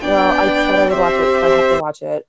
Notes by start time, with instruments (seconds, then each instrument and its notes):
0.00 cello B3, viola D4, violin D5 G5
0.89 cello C4, viola G4, violin C5 E5